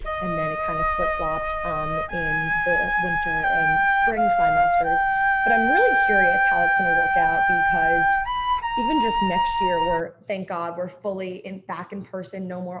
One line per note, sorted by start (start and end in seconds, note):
0.04 2.08 D#5
2.08 3.43 G#5
3.43 4.12 G5
4.15 4.83 F5
4.83 8.25 G5
8.25 8.59 B5
8.61 9.99 A#5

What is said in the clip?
And then it kind of flip flopped um, in the winter and spring trimesters. But I'm really curious how that's going to work out because even just next year we're thank god we're fully in back in person no more